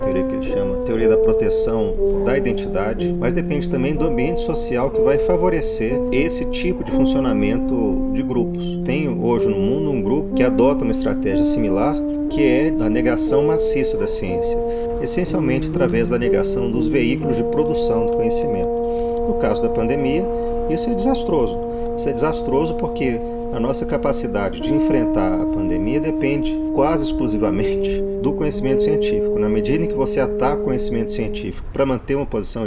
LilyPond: \new Staff \with { instrumentName = "tuba" } { \time 4/4 \tempo 4 = 61 c'8 b8 a4 g4 f4 | ais4 a4 b4 c'4~ | c'8 f4 g4 c'4 d'8~ | d'8 dis'4 a4 ais4 dis8 |
f8 g8 dis8 ais2~ ais8~ | ais1~ | ais4 dis'2. | g4 gis2. | }